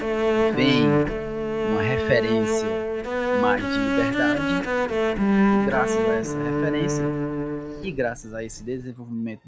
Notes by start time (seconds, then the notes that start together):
0.00 A3
0.53 D3
1.08 A3
3.04 B3
3.60 C#4
4.13 D4
4.37 C#4
4.64 B3
4.89 A3
5.17 G3
5.72 A3
6.23 D3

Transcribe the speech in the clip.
vem uma referência mais de liberdade, e graças a essa referência, e graças a esse desenvolvimento